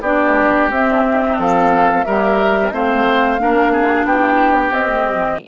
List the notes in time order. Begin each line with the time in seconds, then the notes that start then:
0.00 B3 D4 G4 D5
0.70 C4 E5
1.38 F3 A4 F5
2.04 G3 G4 A#4 E5
2.71 A3 C4 C5 F5
3.38 A#3 D4 A#4
3.72 G#4
4.04 B3 G4 G5
4.71 C4 D#5